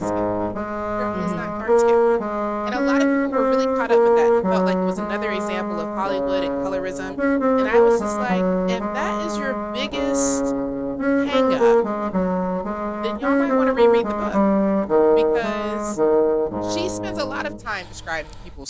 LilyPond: \new Staff \with { instrumentName = "bassoon" } { \time 4/4 \tempo 4 = 109 gis,4 gis2 ais4 | gis4 cis'4 c'4 ais4 | fis4 gis2 cis4~ | cis4 cis'8 c'8 ais8 gis8 fis4 |
gis2 cis2 | cis'8 c'8 ais8 gis8 fis4 gis4 | cis'8 c'8 ais8 gis8 g4 dis4 | gis4 dis4 gis,2 | }